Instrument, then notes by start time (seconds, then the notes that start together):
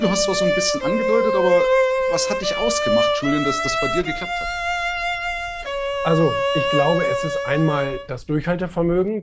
violin
0.00 D5
0.80 C5
2.42 D5
3.22 E5
4.04 F5
5.65 C#5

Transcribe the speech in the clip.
Du hast zwar so ein bisschen angedeutet, aber was hat dich ausgemacht, Julian, dass das bei dir geklappt hat? Also, ich glaube, es ist einmal das Durchhaltevermögen.